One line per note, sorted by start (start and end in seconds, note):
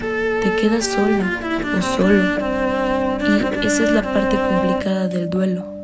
0.01 0.80 A4
0.80 1.21 G4
1.21 1.41 F4
1.42 1.62 E4
1.62 1.81 D4
1.81 2.01 C4
2.01 2.40 D4
2.40 3.20 C4
3.20 3.40 D4
3.42 3.52 C4
3.54 4.03 D4
4.03 4.82 C4